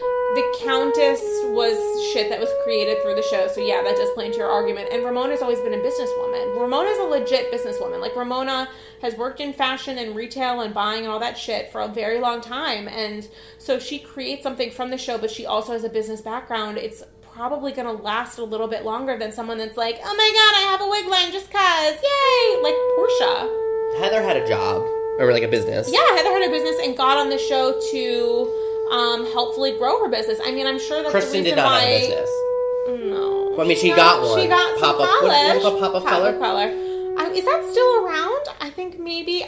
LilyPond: \new Staff \with { instrumentName = "horn" } { \time 4/4 \tempo 4 = 50 b'8 ais'8 gis'4 cis''4 b'8 ais'8 | b'2. a'4~ | a'1~ | a'1~ |
a'2~ a'8 b'4 a'8~ | a'4. b'4 a'4.~ | a'2~ a'8 b'4 g'8 | a'4. g'8 fis'2 | }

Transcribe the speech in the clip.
The Countess was shit that was created through the show, so yeah, that does play into your argument. And Ramona's always been a businesswoman. Ramona's a legit businesswoman. Like Ramona has worked in fashion and retail and buying and all that shit for a very long time, and so she creates something from the show, but she also has a business background. It's probably going to last a little bit longer than someone that's like, oh my god, I have a wig line just cause, yay! Like Portia. Heather had a job or like a business. Yeah, Heather had a business and got on the show to um, helpfully grow her business. I mean, I'm sure that's Kristen the reason did not why. have a business. No. I mean, she No, got one. She got some Pop of- polish. what- it called? Pop color? color. I, is that still around? I think maybe.